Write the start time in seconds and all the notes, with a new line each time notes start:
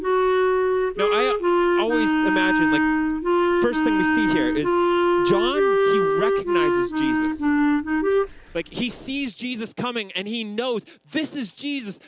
0.00 F#4
0.95 G#4
1.39 F4
1.86 D#4
3.22 F4
3.69 D#4
4.61 F4
5.53 G4
6.44 F4
6.88 D#4
7.39 D4
7.83 D#4
8.02 G4